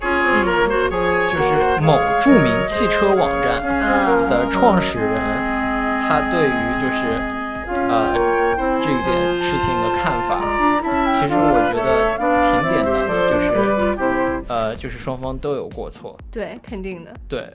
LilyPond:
<<
  \new Staff \with { instrumentName = "flute" } { \time 4/4 \tempo 4 = 133 cis''2 gis''4 fis''4 | f''4 dis''2 f''4~ | f''2 dis''2~ | dis''1~ |
dis''4 f''8 g''2 gis''8~ | gis''8. a''2~ a''16 ais''4 | a''8 g''8 f''4 e''4 f''4 | e''4 d''2 c''4 | }
  \new Staff \with { instrumentName = "oboe" } { \time 4/4 gis'4 ais'8 c''8 cis''4. c''8 | cis''2 c''4 cis''4 | gis'4 ais'2 gis'4~ | gis'1~ |
gis'2 cis''4 c''4~ | c''2. d''4 | e''4 a'8 b'8 cis''4 d''4~ | d''8 c''4. b'4 g'4 | }
  \new Staff \with { instrumentName = "clarinet" } { \time 4/4 f'4. fis'8 gis'4 fis'4 | gis'4 ais'4 gis'2 | cis'2. c'4~ | c'1~ |
c'4 f'2 e'4 | f'1 | e'4 f'4 a'4 d'4 | e'8 g'8 a'8 d'8 g'8 f'8 e'4 | }
  \new Staff \with { instrumentName = "bassoon" } { \time 4/4 cis'8 c'8 ais4 f4 ais4 | gis4 fis4 gis4 cis4 | cis'8 c'8 ais8 gis8 fis4 gis4~ | gis1~ |
gis4 cis'4 ais4 c'4 | f2 f'4 gis8 d'8 | cis'4 d'4 a4 b4 | c'4 f4 g4 c4 | }
>>